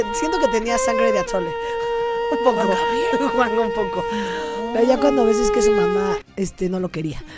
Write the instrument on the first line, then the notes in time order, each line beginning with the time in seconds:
violin
0.00 A#4
0.67 C5
1.26 A#4
4.96 G#4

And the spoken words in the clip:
Siento que tenía sangre de atole. Un poco. ¿Juan Gabriel? Juan, un poco. Pero ya cuando ves es que su mamá este, no lo quería.